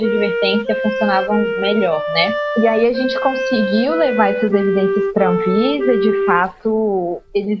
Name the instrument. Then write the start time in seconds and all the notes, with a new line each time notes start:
clarinet
0.00 A#4
0.65 C5
1.28 A#4
1.89 D5
2.91 C5
3.87 B4
4.50 G4
5.13 A4
5.77 G4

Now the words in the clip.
de advertência funcionavam melhor, né? E aí a gente conseguiu levar essas evidências para a Anvisa, de fato, eles